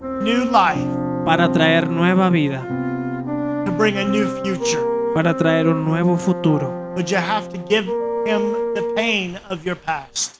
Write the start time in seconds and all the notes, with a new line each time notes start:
0.00 C4
0.64 F3
2.58 F4
3.25 D4
3.93 C4
4.59 A#3
5.20 C4
5.84 F3
7.85 A#3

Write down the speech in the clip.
new life, para traer nueva vida, to bring a new future. para traer un nuevo futuro. But you have to give Him the pain of your past.